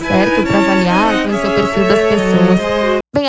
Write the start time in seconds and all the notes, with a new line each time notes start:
0.00 E4 B4 G#5
0.22 D#4
0.42 C#4 C#5 A5
0.85 C4 D#4 D#5 G#5
1.05 F#5
1.28 C#4 G#4 C#5 E5
1.71 A3 A4
2.15 F#3 D#5
2.58 G#3 G#4 C5
2.82 F#4